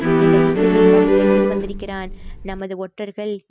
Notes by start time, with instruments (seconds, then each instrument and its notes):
0.00 cello E3, viola B3, violin E4 G4
0.54 cello F#3, viola A3, violin D4 A4
1.06 cello G3, viola G3, violin B4